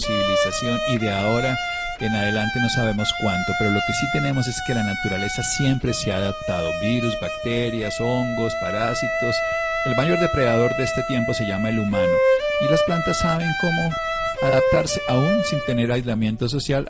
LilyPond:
\new Staff \with { instrumentName = "violin" } { \time 4/4 \tempo 4 = 121 d''4 dis''4 f''2 | g''2 f''2~ | f''8. fis''2. dis''16~ | dis''2.~ dis''8. e''16~ |
e''1~ | e''1 | c''4 d''4 e''4 g''4 | e''4 c''4 d''2 | }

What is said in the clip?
civilización. Y de ahora en adelante no sabemos cuánto, pero lo que sí tenemos es que la naturaleza siempre se ha adaptado. Virus, bacterias, hongos, parásitos. El mayor depredador de este tiempo se llama el humano. Y las plantas saben cómo adaptarse aún sin tener aislamiento social,